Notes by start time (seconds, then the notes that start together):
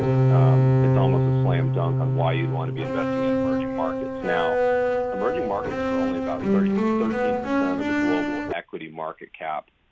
0.00 C3
2.83 C4
4.22 B3
5.69 C4
6.41 G3
6.76 A3
7.11 B3
7.44 C#4
7.79 D4